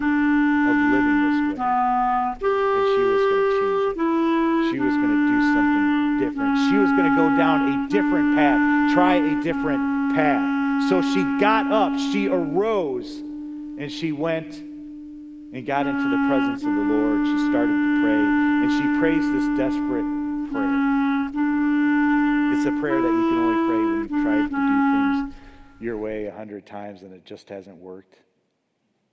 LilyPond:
\new Staff \with { instrumentName = "clarinet" } { \time 4/4 \tempo 4 = 76 d'2 b4 g'4~ | g'4 e'4 d'2 | cis'2 d'2 | cis'1 |
d'1 | cis'4 d'2.~ | d'2 cis'4 d'4~ | d'4 e'4. d'8 cis'4 | }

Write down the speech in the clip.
of living this way and she was going to change it. She was going to do something different. She was going to go down a different path, try a different path. So she got up, she arose, and she went and got into the presence of the Lord. She started to pray, and she prays this desperate prayer. It's a prayer that you can only pray when you've tried to do things your way a hundred times and it just hasn't worked